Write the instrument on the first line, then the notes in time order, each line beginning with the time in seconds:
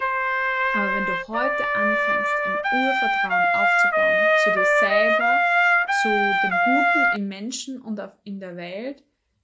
trumpet
0.00 C5
1.33 D5
2.63 G5
3.29 F5
3.92 D#5
4.55 D5
4.89 D#5
5.20 F5
5.87 G5
6.50 F5